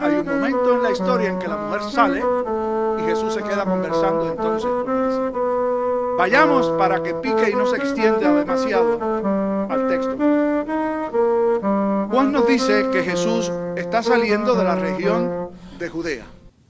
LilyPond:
\new Staff \with { instrumentName = "bassoon" } { \time 4/4 \tempo 4 = 124 d'8 cis'8 b4 fis4 gis4 | cis'8 b8 a2 gis8 fis8 | e4 a8 b8 c'4 b4~ | b4 e2 a8 b8 |
cis'8 a8 d'8 c'8 ais8 a8 g4 | c'4 d'4 dis'4 ais4 | g4 gis8 ais8 c'4 f4~ | f4 ais8 gis8 fis4 f4 | }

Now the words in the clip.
hay un momento en la historia en que la mujer sale y Jesús se queda conversando entonces con los discípulos. Vayamos para que pique y no se extienda demasiado al texto bíblico. Juan nos dice que Jesús está saliendo de la región de Judea.